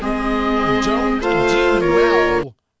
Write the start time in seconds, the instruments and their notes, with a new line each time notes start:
0.00 bassoon G#3, viola C4 G#4, oboe D#5
1.20 bassoon A3, viola F4 C5, oboe F5
1.80 bassoon A#3, viola A#4, oboe C#5